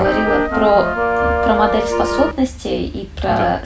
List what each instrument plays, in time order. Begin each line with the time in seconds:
0.00 bassoon C4, clarinet D#4, oboe G4, flute D#5
0.24 bassoon A#3, clarinet D4
0.48 bassoon A3, clarinet C4, oboe F4
0.73 bassoon F3, clarinet A3
0.94 bassoon A#3, clarinet A#3, flute D5
1.88 clarinet F4, oboe A#4
2.09 bassoon G#3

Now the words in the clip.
говорила про, про модель способностей и про Да.